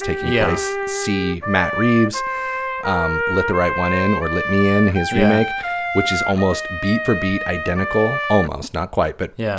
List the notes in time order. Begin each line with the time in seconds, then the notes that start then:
0.00 G4
1.41 D5
2.13 C5
2.83 A#4
3.53 C5
4.20 D5
4.94 G5
5.62 F5
6.37 D#5
7.75 D5